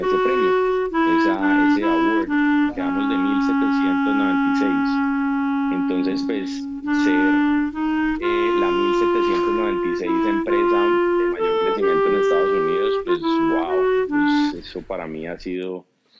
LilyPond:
\new Staff \with { instrumentName = "clarinet" } { \time 4/4 \tempo 4 = 132 fis'2 e'4 d'4 | e'4 d'4 cis'2~ | cis'1~ | cis'2. d'4~ |
d'4 dis'4 f'2~ | f'2 e'4 f'4~ | f'4 a'4 g'2~ | g'8. f'16 e'4 fis'4 d'4 | }